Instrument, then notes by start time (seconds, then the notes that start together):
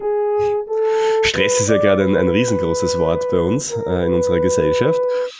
horn
0.00 G#4
0.67 A4
1.34 B4
1.67 D5
1.99 B4
3.69 A#4
3.99 B4